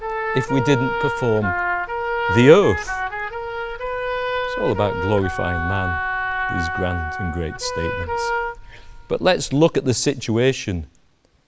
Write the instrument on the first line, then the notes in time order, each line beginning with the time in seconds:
oboe
0.00 A4
0.48 A#4
1.41 F4
1.87 A#4
2.61 G#4
2.86 F#4
3.10 G#4
3.30 A#4
3.79 B4
4.74 A#4
5.21 F#4
7.61 B4
8.06 A#4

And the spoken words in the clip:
if we didn't perform the oath? It's all about glorifying man, these grand and great statements. But let's look at the situation